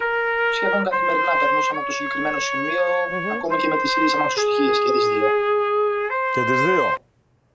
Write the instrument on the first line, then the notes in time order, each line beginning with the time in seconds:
trumpet
0.00 A#4
0.91 C5
1.72 C#5
3.50 C5
4.36 G#4
6.09 C5